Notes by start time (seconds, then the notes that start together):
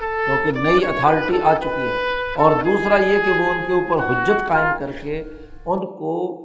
0.00 A4
0.54 D5
0.81 C#5
1.06 B4
1.32 A4
1.61 B4
2.38 A4
2.64 G#4
3.98 F#4
4.52 F4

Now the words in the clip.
کیونکہ نئی اتھارٹی آ چکی ہے۔ اور دوسرا یہ کہ وہ ان کے اوپر حجت قائم کر کے ان کو